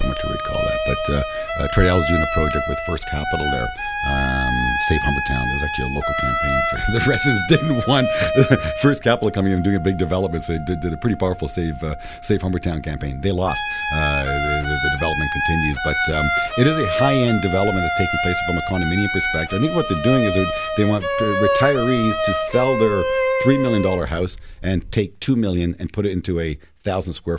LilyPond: \new Staff \with { instrumentName = "violin" } { \time 4/4 \tempo 4 = 80 dis''2 e''2 | fis''4 gis''2. | e''4 fis''4 dis''2 | f''1~ |
f''2 gis''4 f''8 fis''8 | gis''4 fis''8 f''8 dis''4 f''4~ | f''4 fis''4 dis''2 | cis''4 dis''4 c''2 | }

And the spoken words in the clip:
I'm not sure we'd call that, but uh, uh, is doing a project with First Capital there, um, Save Humbertown. There was actually a local campaign for the residents didn't want First Capital coming in and doing a big development, so they did, did a pretty powerful Save uh, Save Humbertown campaign. They lost. Uh, the, the, the, development continues, but um, it is a high end development that's taking place from a condominium perspective. I think what they're doing is they want retirees to sell their three million dollar house and take two million and put it into a thousand square